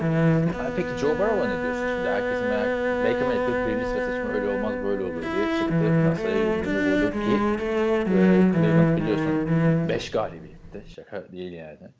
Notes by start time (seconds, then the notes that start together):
0.00 E3
0.52 B3
5.22 E4
5.69 E3
6.17 A3
6.64 D4
7.12 G#3
7.58 A3
8.06 F#3
8.53 E3
8.99 D#3
9.46 E3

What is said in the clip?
Peki Joe Burrow'a ne diyorsun şimdi? Herkesin merak... Baker Mayfield birinci sıra seçimi öyle olmaz böyle olur diye çıktı masaya yumruğunu vurdu ki e, Cleveland biliyorsun 5 galibiyette. Şaka değil yani.